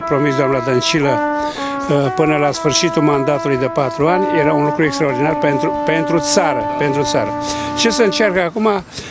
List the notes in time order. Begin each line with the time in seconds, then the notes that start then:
0.00 E4
1.04 D4
1.56 C#4
2.04 F#4
2.53 E4
4.04 D4
4.84 C#4
5.07 D4